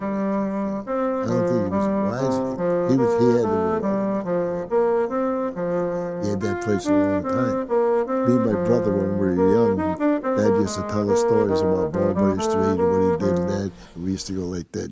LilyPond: \new Staff \with { instrumentName = "bassoon" } { \time 4/4 \tempo 4 = 141 g2 c'4 f4 | g4 c4 f4 ais4 | a4 g4 f4 ais4 | c'4 f2 f'4 |
d'4 c'4 ais4 c'4 | f2 ais4 dis'8 d'8 | c'8 ais8 gis4 ais4 dis4 | f8 g8 a4 ais4 f4 | }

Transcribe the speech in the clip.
that cafe. I don't think he was a wise. He was. He had to be well known. He had to be well known down there. He had that place a long time. Me and my brother, when we were young, Dad used to tell us stories about Mulberry Street and what he did and that. And we used to go like that.